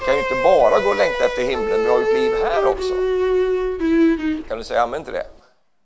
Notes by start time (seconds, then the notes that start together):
0.00 C5
0.60 B4
1.52 A4
2.53 G4
2.78 F#4
3.79 E4
4.18 D#4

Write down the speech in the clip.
kan ju inte bara gå och längta efter himlen, vi har ju ett liv här också. Kan du säga amen till det?